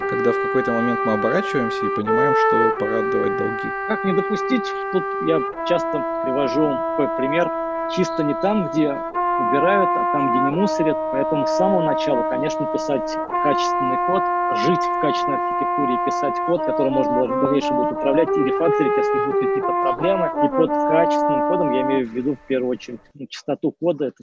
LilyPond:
\new Staff \with { instrumentName = "trombone" } { \time 4/4 \tempo 4 = 87 g'2. a'4 | g'1 | e'1~ | e'4~ e'16 f'2 dis'8.~ |
dis'2.~ dis'16 f'8.~ | f'1 | dis'8 d'8 c'8 d'8 dis'8 g'8 gis'4 | g'8 f'8 e'8 d'16 c'16 d'2 | }